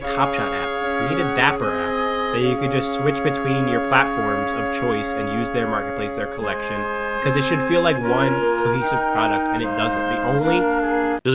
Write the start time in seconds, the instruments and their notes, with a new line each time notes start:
0.00 bassoon C#3, clarinet G#4, oboe C#5, flute F5
0.80 bassoon C#4
1.17 flute F#5
1.59 bassoon C4, oboe D#5, flute G#5
2.39 bassoon C#4, oboe C#5, flute F5
6.37 bassoon G#3, oboe C5, flute G#5
7.20 bassoon C4
8.00 bassoon C#4, clarinet F4, oboe A#4
8.39 bassoon A#3
8.78 clarinet D#4, bassoon D#4, flute G5
9.61 bassoon G#3, oboe C5, flute F5
10.38 bassoon A#3, clarinet D4, oboe A#4
10.81 oboe G#4